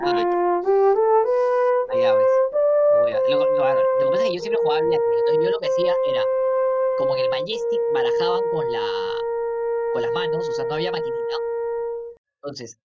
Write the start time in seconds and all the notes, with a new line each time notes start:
0.01 F4
0.63 G4
0.94 A4
1.24 B4
1.88 C5
2.52 D5
3.12 C5
4.38 A#4
5.62 C5
7.51 A#4